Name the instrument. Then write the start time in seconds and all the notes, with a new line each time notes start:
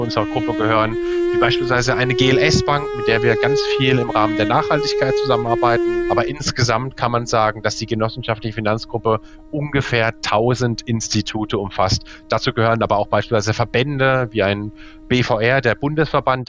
viola
0.01 D#4
0.90 F4
1.84 F#4
2.74 G#4
4.07 D#4
4.55 G#4
5.47 F4
6.33 D#4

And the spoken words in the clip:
unserer Gruppe gehören, wie beispielsweise eine GLS-Bank, mit der wir ganz viel im Rahmen der Nachhaltigkeit zusammenarbeiten. Aber insgesamt kann man sagen, dass die genossenschaftliche Finanzgruppe ungefähr 1000 Institute umfasst. Dazu gehören aber auch beispielsweise Verbände wie ein BVR, der Bundesverband